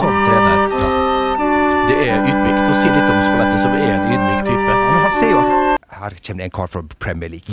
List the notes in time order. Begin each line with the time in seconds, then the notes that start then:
0.00 G3 G4 D5 A#5
0.69 C4 D#5 A5
1.37 D4 F#4 D5
2.05 G3 D4 B4 G5
4.09 C5
4.42 G4 D5 A#5
5.11 D4 F#4 A5
5.48 C5